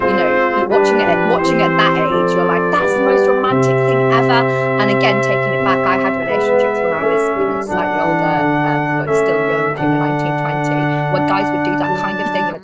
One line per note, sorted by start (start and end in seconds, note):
0.00 0.67 G#3
0.00 0.70 C4
0.00 0.70 F4
0.00 0.69 C5
0.69 1.04 G3
0.69 1.40 D4
0.69 2.09 G4
0.69 1.37 B4
1.05 1.38 F3
1.37 2.08 E3
1.37 2.76 C4
1.37 2.07 C5
2.09 2.79 F3
2.09 2.79 A4
2.09 3.50 D5
2.76 3.46 B3
2.76 6.28 G4
2.82 3.50 G3
3.46 5.59 C3
3.46 6.25 C4
3.46 7.68 E5
5.60 6.27 C4
6.26 6.97 G#3
6.26 6.95 B3
6.26 6.98 B4
6.96 7.35 A3
6.96 7.66 C#4
6.96 12.55 A4
7.35 7.70 G3
7.66 8.02 F#3
7.66 9.05 D4
7.66 9.06 F#5
8.02 8.36 E3
8.36 9.06 D3
9.05 9.76 A3
9.05 9.74 C#4
9.05 9.76 E5
9.77 11.15 D3
9.77 12.55 D4
9.77 11.83 F#5
11.15 11.85 D4
11.83 12.55 F#3
11.83 12.52 A5